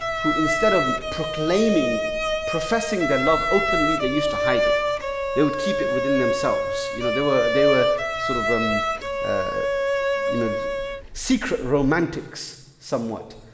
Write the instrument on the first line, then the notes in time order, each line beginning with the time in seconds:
violin
0.00 E5
1.00 D#5
3.00 E5
4.00 D5
5.00 C#5
7.00 D5
7.98 E5
9.00 C#5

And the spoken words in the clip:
who instead of proclaiming, professing their love openly, they used to hide it. They would keep it within themselves. You know, they were, they were sort of, um, uh, you know, secret romantics somewhat.